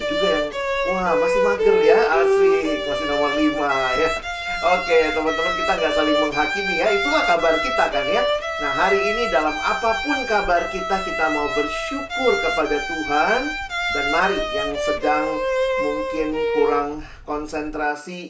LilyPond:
\new Staff \with { instrumentName = "violin" } { \time 4/4 \tempo 4 = 114 d''4 cis''4 b'4 a'4 | g'4 d''2 e''4 | f''2 e''4 d''4 | g''4 f''4 e''4 d''4 |
e''2 g''2 | e''2. f''4 | g''2 f''4 dis''4 | d''8 c''2~ c''8 ais'4 | }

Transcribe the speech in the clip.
juga yang Wah, masih mager ya. Asik. Masih nomor 5 ya. Oke, teman-teman kita nggak saling menghakimi ya. Itulah kabar kita kan ya. Nah, hari ini dalam apa pun kabar kita, kita mau bersyukur kepada Tuhan. Dan mari yang sedang mungkin kurang konsentrasi,